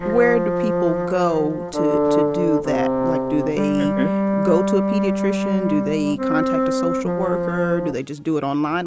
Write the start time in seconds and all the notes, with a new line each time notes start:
0.00 F3
1.72 D3
2.63 C3
3.55 G3
6.16 C4
7.03 F3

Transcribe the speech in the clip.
where do people go to to do that? Like, do they mm-hmm. go to a pediatrician? Do they contact a social worker? Do they just do it online?